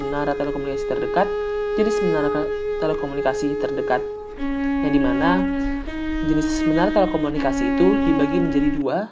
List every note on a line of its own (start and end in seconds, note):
0.00 4.37 G#4
4.37 5.84 C#4
5.87 7.33 D#4
7.33 8.80 C#4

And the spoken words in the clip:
menara telekomunikasi terdekat, jenis menara telekomunikasi terdekat, yang di mana jenis menara telekomunikasi itu dibagi menjadi dua,